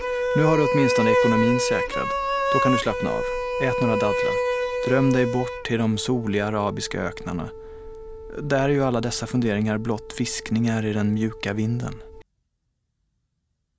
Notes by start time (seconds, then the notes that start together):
0.00 B4
1.90 C#5
2.85 B4
5.64 A4